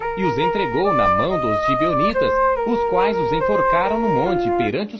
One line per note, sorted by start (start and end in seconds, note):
0.00 0.83 A#4
0.83 1.26 D5
1.29 1.90 D#5
1.90 2.11 D5
2.14 2.56 C5
2.56 3.40 A#4
3.40 3.83 C5
3.83 4.25 A#4
4.25 4.68 F4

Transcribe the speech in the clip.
e os entregou na mão dos gibeonitas, os quais os enforcaram no monte perante o